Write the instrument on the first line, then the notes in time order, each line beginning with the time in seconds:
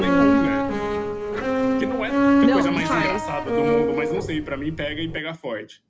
double bass
0.00 C#4
0.69 G#3
1.40 C4
2.07 C#4
2.77 D#4
3.46 A#3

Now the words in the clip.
nenhum, né? Que não é a não, coisa mais faz. engraçada do mundo, mas não sei, para mim pega e pega forte.